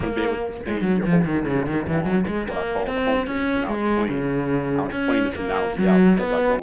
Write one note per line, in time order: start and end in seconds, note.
0.00 0.60 A#3
0.66 0.81 G#3
0.81 1.01 F#3
1.05 1.25 F3
1.25 1.45 D#3
1.45 1.66 C#3
1.66 1.86 D#3
1.87 2.04 E3
2.04 2.25 F#3
2.27 2.47 G#3
2.48 2.86 A#3
2.86 3.27 C4
3.27 3.67 C#4
3.67 4.08 G#3
4.08 4.91 C#3
4.91 5.32 C#4
5.35 5.76 A#3
5.77 6.18 F#3
6.18 6.59 B3